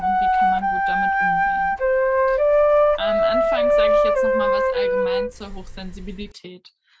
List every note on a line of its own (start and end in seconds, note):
0.00 0.59 F#5
0.60 1.78 G5
1.79 2.37 C5
2.37 2.96 D5
2.98 3.56 E5
3.56 4.15 D5
4.15 4.72 C5
4.72 5.31 B4